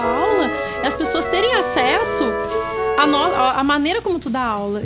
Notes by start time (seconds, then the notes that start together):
0.00 E4 G#4 B4 E5
0.27 D#4
0.49 C#4 C#5
0.76 B3
1.01 A#3 F#4 F#5
1.23 E5
1.49 B3 B4 D5
1.75 A3
2.01 G#3 E4
2.49 A3 A4 C#5
2.76 F#4
2.98 A#3 G4 C#5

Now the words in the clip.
aula, é as pessoas terem acesso a, no- a maneira como tu dá aula.